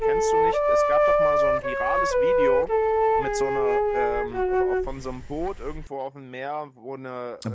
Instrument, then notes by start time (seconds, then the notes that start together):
flute
0.00 A4
0.52 D5
1.62 C#5
2.10 B4
2.68 A4
3.21 G#4
4.31 F#4